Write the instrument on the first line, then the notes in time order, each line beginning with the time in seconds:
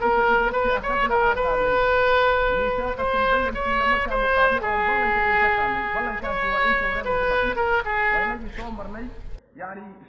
oboe
0.00 A#4
0.52 B4
0.82 C#5
1.09 A#4
1.35 B4
2.97 C5
3.54 C#5
4.09 C5
4.61 G#4
6.22 C#5
7.04 B4
7.55 A#4
7.85 G#4